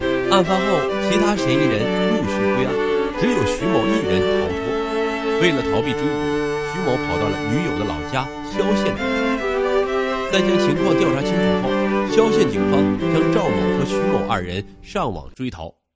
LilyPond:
<<
  \new Staff \with { instrumentName = "violin" } { \time 4/4 \tempo 4 = 134 c''8 d''8 e''4 d''4 c''4 | d''4 b'4 a'4 b'4 | cis''4 d''4 e''2~ | e''4 fis''2.~ |
fis''2. d''4 | f''4 e''8 d''8 e''4 d''4 | c''4 d''4 c''8 b'8 a'4 | g'4 c''2 b'4 | }
  \new Staff \with { instrumentName = "violin" } { \time 4/4 g'4 c''4 b'4 g'4 | a'4 g'4 fis'4 gis'4 | a'1~ | a'1~ |
a'2. b'4 | c''4 g'4. c''4 b'8 | g'4 a'4 g'4 fis'4 | d'4 g'4 a'4 g'4 | }
  \new Staff \with { instrumentName = "viola" } { \time 4/4 e'8 f'8 g'4. f'8 e'4 | d'1 | e'4 fis'4 cis'2~ | cis'4 d'2.~ |
d'1 | c'4 g'2 f'4 | e'4 d'2~ d'8 c'8 | b4 e'4 d'2 | }
  \new Staff \with { instrumentName = "cello" } { \time 4/4 c4 c'4 g4 c4 | fis4 g4 d'8 cis'8 b4 | a8 g8 fis8 g8 a2~ | a4 d2.~ |
d2. g4 | a4 b4 c'4 g4 | c4 fis4 g4 d4 | g,4 e4 fis4 g4 | }
>>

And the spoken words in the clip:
案发后，其他嫌疑人陆续归案，只有徐某一人逃脱。为了逃避追捕，徐某跑到了女友的老家萧县躲藏。在将情况调查清楚后，萧县警方将赵某和徐某二人上网追逃，